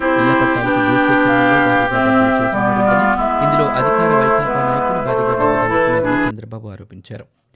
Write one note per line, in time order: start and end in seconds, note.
0.00 0.62 C4
0.00 0.59 E4
0.00 2.83 G4
0.00 0.62 C5
0.62 1.89 B3
0.62 1.88 D4
0.62 1.25 G5
1.26 1.89 F5
1.88 2.51 C4
1.88 2.53 E5
2.51 3.14 G3
2.51 3.79 B3
2.51 3.17 D5
2.85 3.16 F4
3.16 3.78 G#3
3.16 5.37 E4
3.16 3.78 E5
3.78 4.41 A3
3.78 4.43 A3
3.78 4.41 C5
4.43 5.05 G#3
4.43 5.03 B3
4.43 5.05 B4
5.03 5.66 A3
5.03 5.36 A3
5.03 5.69 C5
5.36 5.68 D3
5.36 6.01 A4
5.66 6.31 E3
5.66 5.98 E4
5.66 6.31 B4
6.01 6.31 D4
6.01 6.31 G#4